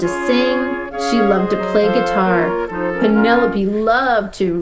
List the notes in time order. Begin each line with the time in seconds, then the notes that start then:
0.00 C#3 F4 G#4 C#5
0.90 C#4 G#4 C#5 F5
1.35 G#3 C5 D#5
1.58 F#3
1.81 F3 A4 F5
2.23 A#3 F4 C#5
2.47 A#4
2.67 F3 D#4 A4 C5
2.93 C#4 A#4
3.14 A#2 F4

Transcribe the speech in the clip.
to sing. She loved to play guitar. Penelope loved to